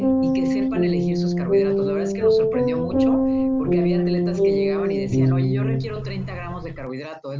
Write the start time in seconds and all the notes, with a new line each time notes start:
0.00 C4
0.74 F3
1.47 G3
2.20 A3
2.53 B3
2.92 C4
3.66 F3
4.36 G3
5.11 C3